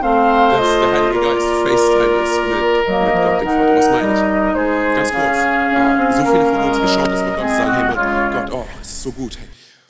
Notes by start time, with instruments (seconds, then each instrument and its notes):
0.00 bassoon A3, clarinet C4, oboe C5, flute F5
0.56 clarinet F4, flute D#5
1.13 bassoon A#3, oboe A#4, flute D5
2.84 bassoon F#3, clarinet A#3, flute D#5
3.12 bassoon F3
3.43 bassoon D#3, clarinet D#4, flute F#5
3.98 bassoon G3, flute D#5
4.54 bassoon G#3, oboe G#4, flute C5
5.10 bassoon C#3, clarinet C#4, flute F5
5.70 bassoon C#4
5.96 bassoon C4
6.24 bassoon A#3, oboe A#4
6.53 bassoon G#3
6.77 bassoon F#3, flute D#5
7.37 bassoon G#3, clarinet C4, oboe G#4
7.66 oboe F#4
7.93 bassoon C#3, clarinet G#3, oboe F4, flute C#5